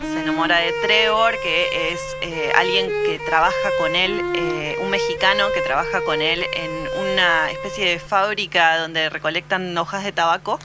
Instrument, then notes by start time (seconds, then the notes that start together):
violin
0.00 D#4
0.59 A#4
1.14 C5
2.30 A#4
2.87 G#4
3.18 A#4
3.43 C5
4.04 F4
4.64 A#4
5.17 C5
5.77 A#4
6.35 C5